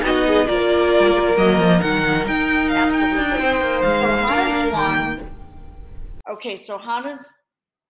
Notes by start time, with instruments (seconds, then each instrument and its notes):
0.00 cello B3, viola D#4, violin F#4 D#5
0.26 violin G#4
0.47 cello A#3, viola F4, violin A#4 D5
1.35 cello F#3, viola A#3, violin D#5
1.58 cello F3
1.79 cello D#3, viola D#4, violin F#5
2.27 cello D#4, violin G5
2.68 violin F5
2.92 violin G5
3.17 cello D4
3.38 cello C4, violin C5
3.60 cello A#3
3.81 cello G#3, violin F5
4.25 cello A#3, viola D4, violin A#4
4.73 cello D#3, viola A#3, violin G5